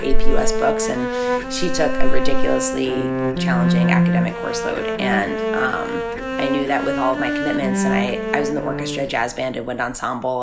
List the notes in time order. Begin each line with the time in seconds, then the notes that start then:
0.00 A3
0.94 B3
1.42 C4
2.89 C3
3.34 F3
4.28 A#3
4.78 A3
4.99 G3
5.24 A3
5.69 A#3
6.19 C4
6.68 C#4
7.14 D4
7.60 G3
8.09 A3
8.58 D3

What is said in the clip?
APUS books. And she took a ridiculously challenging academic course load. And um, I knew that with all of my commitments, and I, I was in the orchestra, jazz band, and wind ensemble.